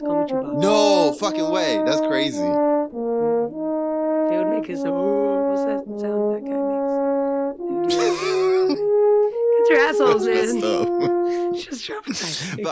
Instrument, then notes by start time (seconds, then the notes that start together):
horn
0.00 D4
0.28 C4
0.45 D4
1.20 D#4
2.31 D4
2.92 A#3
3.49 D#4
4.68 C#4
5.86 G#3
6.39 C#4
7.58 F4
8.17 F#4
8.73 G#4
9.32 A#4
9.90 G#4
10.17 F#4
10.48 F4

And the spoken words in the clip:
to call me Chewbacca. no fucking way. That's crazy. hmm They would make his, oh, what's that sound that guy makes? They would do that. All the time. Kids are assholes, That's man. messed up. Just traumatizing. but